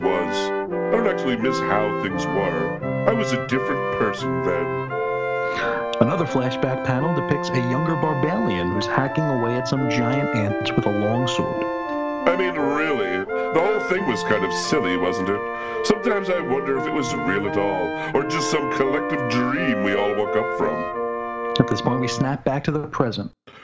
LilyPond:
<<
  \new Staff \with { instrumentName = "trumpet" } { \time 4/4 \tempo 4 = 86 b'4 g'4 c''4 d''4 | e''4 d''4 c''4 f''4 | g''2 a''2~ | a''2 f''4 g''4 |
a''2 g''4 f''4 | a''4 d''2. | f''4 g''4 c''4 d''4 | dis''4 f''8 dis''8 d''2 | }
  \new Staff \with { instrumentName = "horn" } { \time 4/4 g'4 d'4 g'4 a'8 b'8 | c''4 b'4 g'4 c''4 | d''4 c''2.~ | c''8 d''8 e''4 d''4. c''8~ |
c''4 d''2 c''8 ais'8 | a'4 ais'2.~ | ais'2 a'4 b'4 | c''2 ais'2 | }
  \new Staff \with { instrumentName = "trombone" } { \time 4/4 d'4 b4 c'4 f4 | g8 g'8 f'4 e'4 f'4~ | f'4 e'4 f'2~ | f'4 e'4 a'4 g'4 |
f'2 g'4 c'4 | f'2. g'4 | f'4 dis'4 f'2 | g'4 f'2. | }
  \new Staff \with { instrumentName = "tuba" } { \time 4/4 g4 f4 e4 d4 | c4 g4 c4 a4 | ais4 c'4 f2 | f'4 cis'4 d'4 e'4 |
f'8 e'8 d'8 c'8 ais4 a4 | f4 ais4. a8 g8 f8 | dis8 d8 dis4 dis'4 d'4 | c'8 ais8 a4 ais2 | }
>>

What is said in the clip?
was. I don't actually miss how things were. I was a different person then. Another flashback panel depicts a younger Barbalien who's hacking away at some giant ants with a long sword. I mean, really, the whole thing was kind of silly, wasn't it? Sometimes I wonder if it was real at all, or just some collective dream we all woke up from. At this point, we snap back to the present.